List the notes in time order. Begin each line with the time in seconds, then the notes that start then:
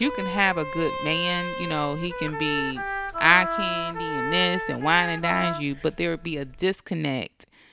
0.00 B4
0.43 C5
2.09 B4
2.31 A4
2.75 G4
3.12 E4
3.94 A4
4.80 G#4
5.21 E4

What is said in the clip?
you can have a good man, you know, he can be eye candy and this and wine and dines you, but there would be a disconnect